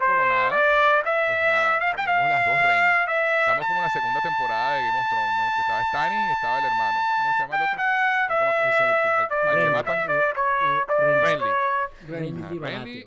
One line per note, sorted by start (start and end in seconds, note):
0.00 0.51 C5
0.51 1.02 D5
1.05 1.80 E5
1.80 1.93 F5
1.97 2.06 G5
2.06 3.07 F5
3.07 3.59 E5
3.61 7.49 A5
7.51 7.77 G5
7.77 8.29 F#5
8.29 9.30 E5
9.30 9.81 D5
9.86 10.08 E5
10.08 10.34 D5
10.35 10.87 C#5
10.88 11.39 D5
11.39 11.91 C#5